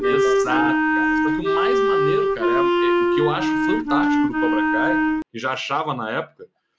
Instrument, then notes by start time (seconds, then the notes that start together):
clarinet
0.00 G4
0.46 D#4
1.42 G4
2.39 F4
3.34 D#4
3.84 D4
4.29 D#4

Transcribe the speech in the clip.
Né? Exato, cara. Só que o mais maneiro, cara, é, é, o que eu acho fantástico do Cobra Kai, que já achava na época,